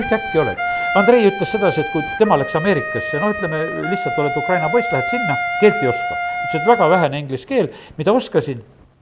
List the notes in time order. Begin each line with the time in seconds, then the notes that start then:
0.00 G5
0.57 F5
1.11 G5
2.23 D#5
3.82 F5